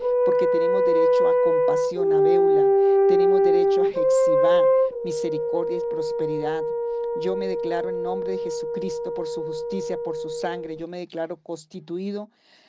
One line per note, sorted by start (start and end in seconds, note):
0.00 1.95 B4
1.95 3.92 G4
3.94 4.92 C5
4.92 10.82 A#4